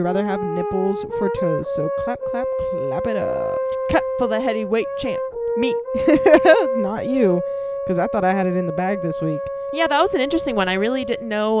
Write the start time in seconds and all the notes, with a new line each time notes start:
0.03 G#4
1.09 A#4
1.35 C5
1.63 C#5
2.19 C5
4.78 C#5
5.04 C5
5.32 A#4
5.84 C5
6.94 C#5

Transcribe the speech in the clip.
rather have nipples for toes. So clap, clap, clap it up. Clap for the heavyweight champ. Me. Not you, because I thought I had it in the bag this week. Yeah, that was an interesting one. I really didn't know